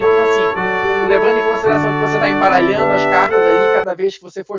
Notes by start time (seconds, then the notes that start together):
0.00 A3 E4 A4 C#5
0.55 F#3 F#4 D5
0.82 G3
1.08 A3 E4 C#5
1.64 D3 F#4 D5
2.19 D4
2.47 C4 E4
2.74 B3 D4 G4 E5
3.28 A3 A4 C5 F#5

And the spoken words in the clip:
Então, assim, levando em consideração que você vai embaralhando as cartas ali cada vez que você for